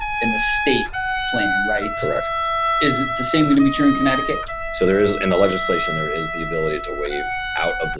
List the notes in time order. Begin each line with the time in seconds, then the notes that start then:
0.00 G#5
0.92 F#5
1.80 E5
3.58 D#5
4.47 E5
7.09 F#5